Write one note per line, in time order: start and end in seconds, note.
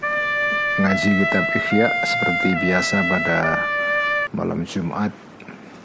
0.02 0.87 D5
0.87 1.70 E5
1.70 2.55 F5
2.55 3.41 E5
3.42 4.27 D5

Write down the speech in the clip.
ngaji kitab Ihya seperti biasa pada malam Jumat.